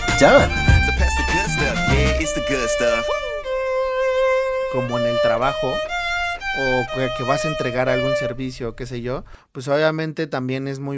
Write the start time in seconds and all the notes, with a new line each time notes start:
0.00 F5
0.49 G5
0.99 A5
1.48 G5
1.73 F5
1.95 D#5
2.22 D5
3.43 C5
4.89 D5
5.41 D#5
5.88 F5
6.40 G5
6.87 D#5
7.85 D5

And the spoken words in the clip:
done. So pass the good stuff. Yeah, it's the good stuff. Como en el trabajo o que vas a entregar algún servicio, qué sé yo, pues obviamente también es muy